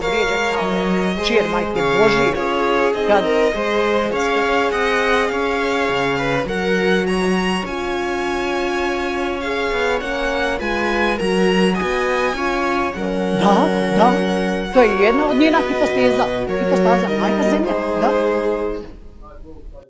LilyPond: <<
  \new Staff \with { instrumentName = "violin" } { \time 4/4 \tempo 4 = 102 f''4 dis''2 f''4 | cis''4 dis''2 f''4 | fis''4 f''2 fis''4 | ais''4 gis''2. |
f''4 fis''4 gis''4 ais''4 | gis''2 fis''2~ | fis''2 dis''2 | cis''4 dis''4 c''2 | }
  \new Staff \with { instrumentName = "viola" } { \time 4/4 cis''2 c''4 cis''4 | gis'4. ais'8 c''4 cis''4 | dis''4 cis''4. b'8 ais'4 | cis''1~ |
cis''2 b'4 ais'4 | dis''4 cis''4 ais'2~ | ais'4 cis''4 b'2 | ais'2 gis'2 | }
  \new Staff \with { instrumentName = "horn" } { \time 4/4 ais'2 gis'2 | f'4 dis'4 gis'2~ | gis'2. fis'4~ | fis'4 f'2. |
gis'4 cis'4 f'4 fis'4~ | fis'4 f'4 cis'2~ | cis'4 fis'2.~ | fis'4 dis'2. | }
  \new Staff \with { instrumentName = "cello" } { \time 4/4 ais8 gis8 fis4 gis4 cis4 | cis'4 c'4 gis4 cis'4 | c'4 cis'4 cis4 fis4~ | fis4 cis'2.~ |
cis'8 b8 ais4 gis4 fis4 | b4 cis'4 fis2~ | fis4 ais4 b4 b,4 | fis4 g4 gis2 | }
>>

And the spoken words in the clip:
vrijeđa kao čir majke Božije. Kad, recite, mogli nazvat e, onim imenom koji je nama najbliže, onim materijalnim imenom to je zemlja. Bravo. Da, da. to je jedna od njena hiposteza. Hipostaza, majka zemlja, da. Taj Bog, taj